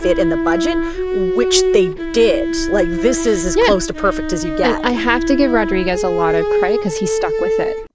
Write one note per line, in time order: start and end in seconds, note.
0.00 0.94 E4
0.94 1.92 F#4
1.98 3.93 E4
3.93 4.92 D#4
4.95 5.91 E4
5.91 6.86 G#4
6.86 7.84 A4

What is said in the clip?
fit in the budget, which they did. Like this is as Yeah. close to perfect as you And get. I have to give Rodriguez a lot of credit because he stuck with it.